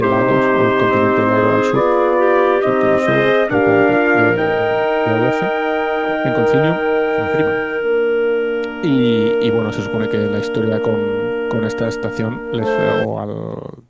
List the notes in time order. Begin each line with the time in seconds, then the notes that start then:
0.00 C3 D#4 G4 C5
0.88 C4
1.31 G#4
1.74 B3 F4 D5
2.18 G4
2.60 C4 D#4 D#5
3.02 G#4 C5
3.48 D4 G4 A#4 F5
3.91 F4
4.35 D#4 G5
6.08 D#3
7.81 A#3 D4 F5
12.59 A3 C5